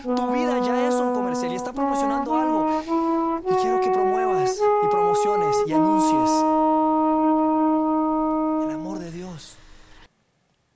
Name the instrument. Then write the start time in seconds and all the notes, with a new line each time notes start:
saxophone
0.00 B3
1.71 C#4
2.25 D#4
2.83 E4
3.41 F#4
4.55 G#4
5.66 D#4